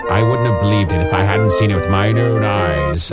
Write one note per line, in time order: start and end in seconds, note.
0.00 0.84 A#3
0.00 0.85 F4
0.00 0.87 D5
0.00 0.88 A#5
0.85 1.27 D#4
0.85 1.08 D#4
0.85 1.26 A#4
0.85 1.27 G5
1.08 1.29 D4
1.26 1.71 A3
1.26 1.69 C4
1.26 1.68 C5
1.26 1.48 F5
1.49 1.70 D#5
1.69 2.10 B3
1.69 2.53 G4
1.69 2.12 D5
1.69 2.13 D5
2.10 2.52 C4
2.10 2.94 C5
2.10 2.33 D#5
2.34 2.55 D5
2.54 2.94 F3
2.54 2.76 G#4
2.54 2.94 D#5
2.76 2.94 F4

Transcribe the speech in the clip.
I wouldn't have believed it if I hadn't seen it with my own eyes.